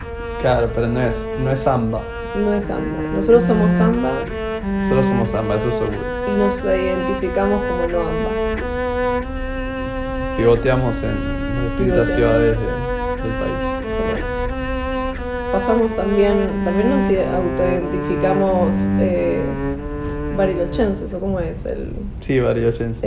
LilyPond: \new Staff \with { instrumentName = "cello" } { \time 4/4 \tempo 4 = 91 ais4 a2 ais4 | dis4 f4 ais8 a8 g4 | a4 b4 c'4 b4 | a4 b4 c'2 |
cis'2 d'4 b4 | c'4 a8 b8 c'4 b4 | a4 g4 c4 d4 | g,4 cis4 d2 | }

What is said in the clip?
Claro, pero no es, no es samba. No es samba. Nosotros somos samba Solo somos samba, eso seguro. y nos identificamos como no amba. Pivoteamos en las distintas Pivoteamos. ciudades de- del país. Correcto. Pasamos también, también nos i- autoidentificamos eh, barilochenses, o cómo es el, Sí, Bariochense.